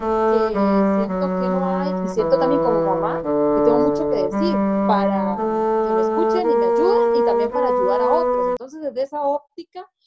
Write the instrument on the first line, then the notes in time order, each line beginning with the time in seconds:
bassoon
0.00 A3
0.54 G3
1.07 F#3
2.16 E3
3.22 D3
4.31 G3
5.36 A3
6.42 A#3
7.50 B3